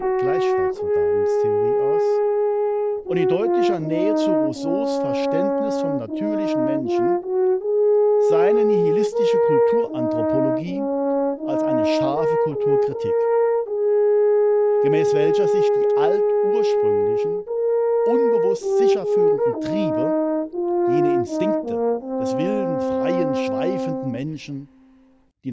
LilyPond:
\new Staff \with { instrumentName = "horn" } { \time 4/4 \tempo 4 = 79 fis'4 gis'2. | fis'8 f'8 dis'4 cis'2 | dis'4 f'8 fis'8 gis'2 | ais'4 dis'4 cis'4 dis'4 |
ais'8 gis'8 ais'4 gis'2~ | gis'2. ais'4~ | ais'8 g'8 gis'8 ais'16 dis'4~ dis'16 f'4 | dis'8 ais8 c'2. | }